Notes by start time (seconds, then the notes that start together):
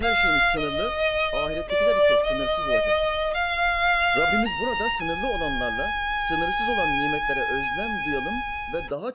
0.02 F5
0.56 D#5
1.69 D5
2.23 D#5
3.34 F5
4.45 A#5
5.00 G#5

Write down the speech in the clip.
her şeyimiz sınırlı, ahirettekiler ise sınırsız olacaktır. Rabbimiz burada sınırlı olanlarla sınırsız olan nimetlere özlem duyalım ve daha